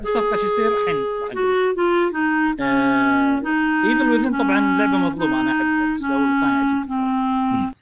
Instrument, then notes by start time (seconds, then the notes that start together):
clarinet
0.03 G#4
1.32 F#4
1.75 F4
2.11 D#4
2.57 C#4
3.42 D#4
4.28 C#4
5.16 D#4
5.99 C#4
6.86 C4